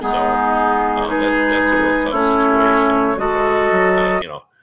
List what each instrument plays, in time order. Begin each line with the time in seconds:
0.00 bassoon G#3, clarinet B3, oboe D#4, flute G#4
1.05 clarinet D#4, oboe G#4, flute B4
2.10 bassoon A3, clarinet C#4, oboe E4, flute C#5
3.17 bassoon G#3, clarinet F#4, oboe A4, flute D#5
3.71 bassoon F#3